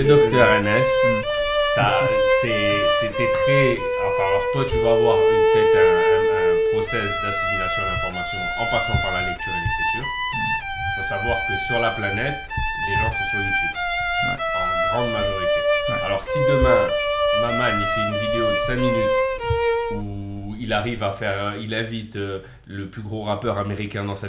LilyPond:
\new Staff \with { instrumentName = "violin" } { \time 4/4 \tempo 4 = 96 a'8 b'8 c''4 d''4 c''4 | d''4 c''4 b'4. a'8~ | a'2. e''4~ | e''4 f''2 a''4 |
b''8 a''8 g''2. | a''4 g''4 f''4 e''4 | d''2 c''4 d''4 | e''4 d''4 c''4 ais'4 | }